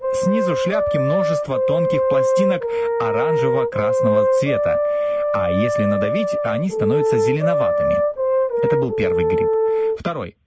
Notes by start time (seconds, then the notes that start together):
0.00 C5
0.71 D5
1.51 C5
2.60 A#4
3.72 C5
4.45 D5
6.69 A4
7.39 D5
8.16 C5
8.49 A#4
8.88 A4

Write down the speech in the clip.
Снизу шляпки множество тонких пластинок оранжево-красного цвета. А если надавить, они становятся зеленоватыми. Это был первый гриб. Второй.